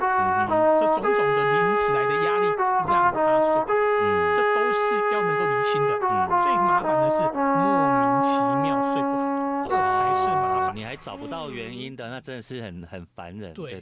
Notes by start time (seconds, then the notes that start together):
0.00 F#4
0.48 D#4
1.03 G#4
2.57 F#4
2.87 F4
3.14 D#4
3.68 G#4
6.01 F#4
6.29 F4
6.82 D#4
7.33 C#4
9.69 F#4